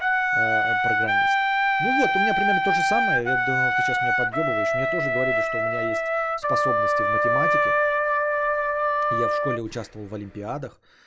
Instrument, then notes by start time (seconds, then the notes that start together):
trumpet
0.00 F#5
1.07 G5
3.24 F#5
4.32 E5
6.42 D5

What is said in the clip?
э, программист. Ну вот, у меня примерно то же самое. Я думал, ты сейчас меня подъебываешь. Мне тоже говорили, что у меня есть способности в математике. Я в школе участвовал в олимпиадах.